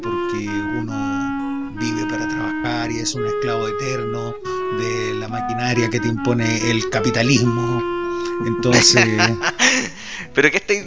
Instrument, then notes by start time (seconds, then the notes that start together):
clarinet
0.00 F4
0.42 D#4
0.85 C#4
1.73 D#4
3.12 G#4
4.41 F#4
5.26 B3
5.71 E4
5.93 D#4
6.13 C#4
6.36 D#4
6.57 E4
6.78 F#4
6.90 G#4 A4
7.22 G#4
7.33 F#4
7.43 F4